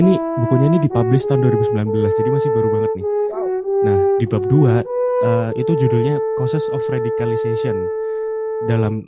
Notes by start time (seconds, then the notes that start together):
0.00 E4
0.89 F#4
1.19 G#4
1.85 A4
3.00 G#4
3.33 F#4
3.63 G4
4.25 F#4
4.85 B4
5.47 A4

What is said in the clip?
ini bukunya ini dipublish tahun 2019 jadi masih baru banget nih. Wow. Nah, di bab 2 uh, eh, itu judulnya Causes of Radicalization dalam